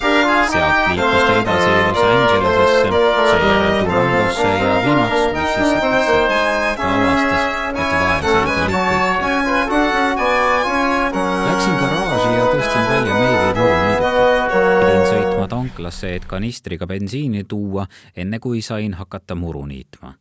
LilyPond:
<<
  \new Staff \with { instrumentName = "violin" } { \time 4/4 \tempo 4 = 124 f''4 g''4 f''4 dis''4 | d''4 c''4 d''4 dis''4 | f''2. g''4~ | g''4 gis''4 e''2 |
gis''4 fis''8 gis''8 a''4 gis''4 | fis''4 gis''2 fis''4~ | fis''2 gis''4 fis''4 | e''4 dis''4 cis''2 | }
  \new Staff \with { instrumentName = "oboe" } { \time 4/4 ais'8 gis'8 g'4 c''4 a'4 | ais'4 c''4 ais'2 | a'4 ais'2. | c''2 gis'2 |
cis''4 a'8 b'8 cis''4. b'8 | a'4 d''4 cis''4 ais'4~ | ais'4 b'2~ b'8 a'8 | gis'4 fis'2. | }
  \new Staff \with { instrumentName = "trombone" } { \time 4/4 g'8 f'8 dis'4 c'4 f'4~ | f'2. g'4 | c'4 d'8 dis'8 f'8 d'8 dis'4~ | dis'2 cis'2 |
e'4 cis'4 fis'4. f'8 | fis'2 f'4 cis'4~ | cis'4 dis'4 e'4 dis'4 | b2 ais2 | }
  \new Staff \with { instrumentName = "bassoon" } { \time 4/4 d'4 dis'4 a4 f4 | ais4 a4 ais8 a8 g4 | f4 ais8 c'8 d'8 ais8 dis'8 d'8 | c'8 ais8 gis4 cis'2~ |
cis'4 a8 gis8 fis4 cis'4 | d'8 cis'8 b4 cis'4 fis4~ | fis4 b4 gis8 a8 b4 | e4 b4 fis2 | }
>>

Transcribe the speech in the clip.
sealt liikus ta edasi Los Angelesesse, seejärel Durangosse ja viimaks Mississippisse. ta avastas, et vaeseid oli kõikjal. Läksin garaaži ja tõstsin välja Meivi muruniiduki. pidin sõitma tanklasse, et kanistriga bensiini tuua, enne kui sain hakata muru niitma